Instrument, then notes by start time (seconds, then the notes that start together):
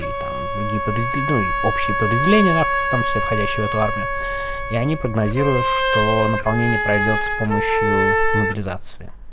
oboe
0.00 C#5
5.35 C5
6.44 G#4
7.49 A4